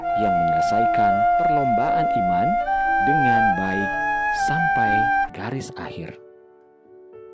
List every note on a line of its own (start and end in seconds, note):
0.00 2.64 F5
2.64 3.52 G5
3.52 4.38 G#5
4.38 5.26 G5